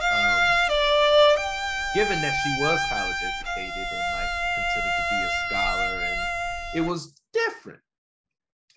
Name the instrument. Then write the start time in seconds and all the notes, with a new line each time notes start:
violin
0.00 F5
0.69 D5
1.36 G5
3.45 F5